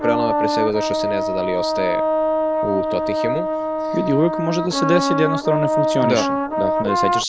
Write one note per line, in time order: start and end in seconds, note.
0.00 0.72 D4
0.72 4.70 D#4
4.71 5.43 C#4
5.43 6.14 D#4
6.14 6.49 C#4
6.49 6.85 D#4
6.86 7.23 F4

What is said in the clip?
prelama, pre svega zato što se ne zna da li ostaje u Tottenhamu. Vidi, uvek može da se desi da jednostavno ne funkcioniše. Da. Dakle, sećaš